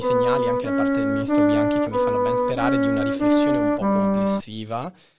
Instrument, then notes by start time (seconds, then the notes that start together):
bassoon
0.00 B3
0.62 C#4
1.27 D4
1.91 B3
2.54 C#4
3.18 D4
3.80 G3